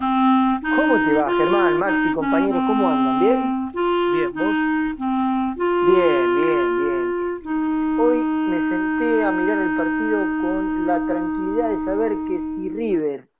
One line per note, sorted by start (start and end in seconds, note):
0.00 0.60 C4
0.61 1.23 D#4
1.25 1.84 F4
1.84 2.15 D#4
2.18 2.47 C#4
2.47 3.71 C4
3.73 4.32 F4
4.32 4.94 D#4
4.97 5.56 C4
5.56 7.41 F4
7.42 12.98 D#4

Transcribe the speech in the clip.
¿Cómo te va, Germán, Maxi, compañeros? ¿Cómo andan? ¿Bien? Bien, ¿vos? Bien, bien, bien, bien, bien, bien. Hoy me senté a mirar el partido con la tranquilidad de saber que si River